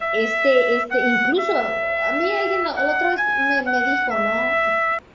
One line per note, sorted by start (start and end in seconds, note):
0.00 0.88 E5
0.89 1.35 F#5
1.37 2.73 E5
2.75 3.17 F#5
3.17 3.62 G#5
3.65 4.10 F#5
4.10 4.99 E5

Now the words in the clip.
este, este, incluso a mí alguien la la otra vez me, me dijo, ¿no?